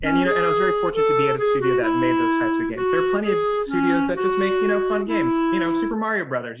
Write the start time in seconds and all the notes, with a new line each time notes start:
0.03 C#4
0.25 G#4
0.93 A4
1.37 G#4
1.60 F#4
1.81 E4
2.74 F#4
3.21 G#4
3.66 C#4
4.13 F#4
5.05 E4